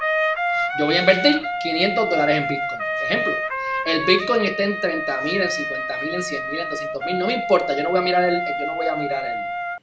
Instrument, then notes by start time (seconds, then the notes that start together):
trumpet
0.00 D#5
0.36 F5
0.69 F#5
1.42 F5
2.79 D#5
3.49 C5
3.84 C#5
4.18 D#5
7.00 F5